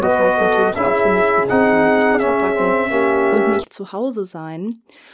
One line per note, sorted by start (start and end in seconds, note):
0.00 0.72 B3
0.00 0.73 F#4
0.00 0.37 B4
0.00 0.73 D#5
0.37 0.73 A4
0.74 1.48 C#4
0.74 1.48 E4
0.74 2.90 G#4
0.74 1.47 E5
1.48 2.18 C4
1.48 2.20 D#4
1.48 2.18 F#5
2.18 2.90 C#4
2.18 2.55 C#4
2.18 3.63 E5
2.55 2.89 C4
2.89 3.62 A#3
2.89 3.61 C#4
2.89 3.62 G4